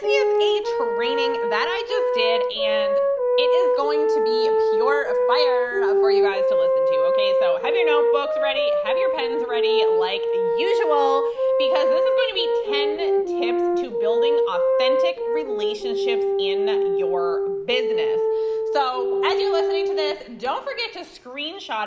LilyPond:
\new Staff \with { instrumentName = "horn" } { \time 4/4 \tempo 4 = 95 gis'4 ais'2 b'4 | cis''4 b'4 a'2 | b'4 g'4 c''2 | ais'4 dis''8 d''8 c''8 ais'8 a'4 |
ais'2 c''4. ais'8 | gis'8 g'8 f'4 ais'4 c''4 | ais'8 gis'8 g'2. | a'2 g'2 | }